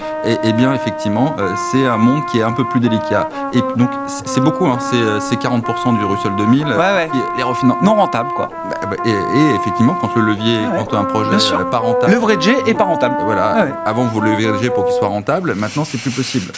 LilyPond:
\new Staff \with { instrumentName = "trombone" } { \time 4/4 \tempo 4 = 127 dis'2. f'4~ | f'2 dis'4 cis'8 c'8 | cis'4 c'4 cis'2 | f'2 e'4 f'4~ |
f'2 e'4 f'4~ | f'2 e'4 c'4~ | c'4 b4 c'4 d'4~ | d'4 e'4 d'8 c'8 b4 | }